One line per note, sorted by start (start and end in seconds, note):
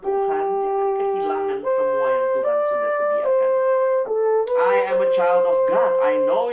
0.02 1.63 G4
1.63 2.43 C5
2.43 3.24 D5
3.24 4.05 C5
4.07 4.46 A4
4.46 4.87 B4
4.88 6.49 C5